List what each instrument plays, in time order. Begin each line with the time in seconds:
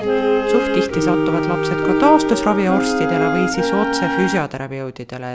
0.00 tuba G#3, clarinet C4 C5, violin G#4
0.46 clarinet C#4
0.89 tuba D#3, clarinet D#4 A#4, violin G4
1.81 tuba D#4
2.25 tuba C#4
2.66 tuba C4, violin G#4, clarinet F5
3.53 tuba A#3, clarinet C#4 G5, violin A#4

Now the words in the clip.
suht tihti satuvad lapsed ka taastusraviarstidele või siis otse füsioterapeudidele,